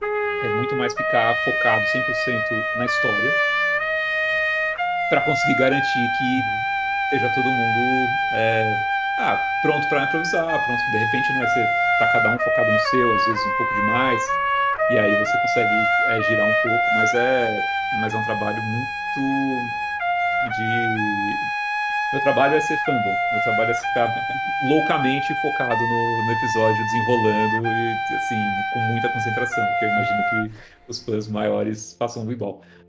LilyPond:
\new Staff \with { instrumentName = "trumpet" } { \time 4/4 \tempo 4 = 63 gis'4 dis''2 d''4 | dis''4 f''4 g''2~ | g''2. gis''4 | f''4 dis''8 cis''8 c''4 cis''8 dis''8 |
f''4 dis''8 f''8 g''4 gis''4~ | gis''4 f''8 fis''8 gis''2 | f''4 g''2 a''4~ | a''4 g''2 f''4 | }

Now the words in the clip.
é muito mais ficar focado 100% na história para conseguir garantir que uhum esteja todo mundo é, ah, pronto para improvisar, pronto, de repente, né, você tá cada um focado no seu, às vezes um pouco demais, e aí você consegue é, girar um pouco, mas é, mas é um trabalho muito de meu trabalho é ser fandom. Meu trabalho é ficar loucamente focado no, no, episódio, desenrolando e, assim, com muita concentração, que eu imagino que os fãs maiores façam igual.